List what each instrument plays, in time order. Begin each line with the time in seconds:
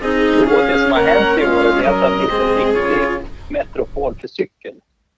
0.00 bassoon C4, cello D#4, violin G#4, oboe D#5
0.46 cello C#4, bassoon C#4, oboe F5
0.93 bassoon A#3, violin A#4, oboe F#5
1.39 bassoon G#3, violin F4, oboe F5
1.83 bassoon F#3, violin A#4, oboe D#5
2.29 bassoon G#3, cello C4, violin G#4
2.73 bassoon C#3, cello F4, oboe C#5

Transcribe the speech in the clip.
Jo, det som har hänt i Åre är att det har blivit en riktig metropol för cykel.